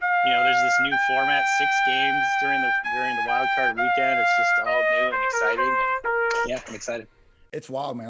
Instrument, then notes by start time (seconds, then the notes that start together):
trumpet
0.00 F5
0.90 G5
2.83 G#5
3.27 G5
3.76 F5
4.65 D#5
5.12 C5
5.32 A#4
5.56 C5
6.04 A#4